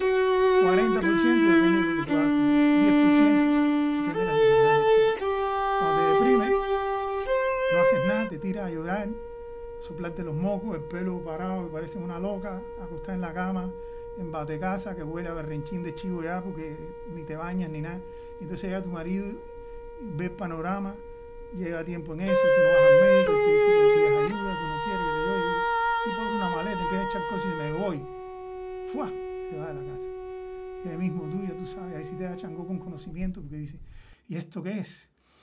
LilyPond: \new Staff \with { instrumentName = "violin" } { \time 4/4 \tempo 4 = 58 fis'4 e'4 d'2 | a'4 g'2 c''4 | ais'1~ | ais'1~ |
ais'1~ | ais'4. c''4 gis'4 ais'8~ | ais'2. fis'4~ | fis'1 | }